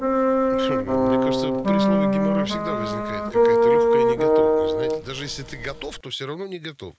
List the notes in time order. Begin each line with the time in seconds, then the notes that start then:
0.00 C4
0.85 C3
1.63 G3
2.48 G#3
3.33 A#3
4.16 D#3